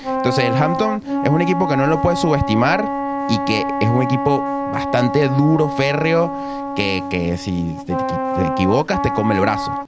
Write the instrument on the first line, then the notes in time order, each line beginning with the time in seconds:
saxophone
0.00 C4
1.00 C#4
7.85 C4
8.86 C#4